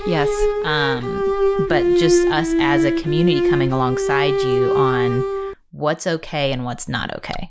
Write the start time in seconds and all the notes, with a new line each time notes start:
0.00 G#4
0.65 A#4
1.01 G4
1.68 F4
2.34 E4
3.05 F4
3.69 G4